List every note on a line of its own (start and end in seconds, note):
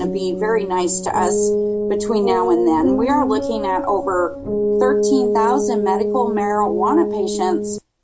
0.00 1.11 F#3
1.14 2.22 G#3
2.22 2.78 A#3
2.81 3.33 C4
3.33 4.44 C#4
4.45 7.78 G#3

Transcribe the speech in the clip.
to be very nice to us between now and then, we are looking at over thirteen thousand medical marijuana patients